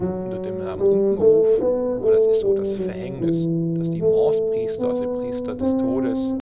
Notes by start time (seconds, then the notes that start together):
0.00 F#3
0.78 G3
1.19 A3
1.60 B3
2.02 A3
2.42 G3
2.77 F#3
3.20 E3
4.00 A3
4.79 B3
5.60 C4